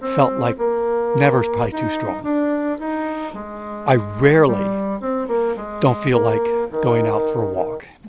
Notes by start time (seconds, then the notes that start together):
0.00 C4
0.58 A#3
1.71 D#4
2.23 D4
2.79 D#4
3.33 G#3
4.47 G3
5.00 C4
5.27 A#3
5.56 G#3
6.12 A#3
6.71 D#3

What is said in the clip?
felt like never is probably too strong. I rarely don't feel like going out for a walk.